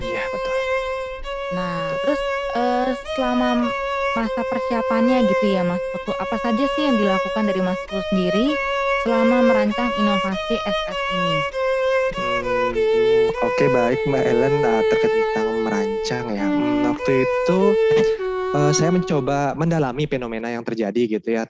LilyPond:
\new Staff \with { instrumentName = "violin" } { \time 4/4 \tempo 4 = 99 c''2 cis''2~ | cis''4 dis''4 cis''4 c''4~ | c''2 cis''2~ | cis''4 dis''4 cis''4 c''4 |
cis''4 dis''4 cis''4 c''4 | cis''8 b'8 a'4 b'4 a'4~ | a'2. d'4 | b'4 a'4 fis'2 | }